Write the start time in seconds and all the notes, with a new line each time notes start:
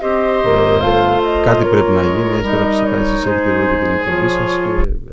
0.00 C4 G4 C5 D#5
0.43 A#3
0.80 A3 F4 F5
1.23 D#5
1.61 A#3 A#4 C#5
2.02 G#3
2.41 G3 D#4 D#5
2.85 C#5
3.21 G#3 C5
3.27 G#4
4.05 F3 F4 C#5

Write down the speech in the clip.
ε, κάτι πρέπει να γίνει. Έτσι τώρα φυσικά εσείς έχετε εδώ και την εκπομπή σας και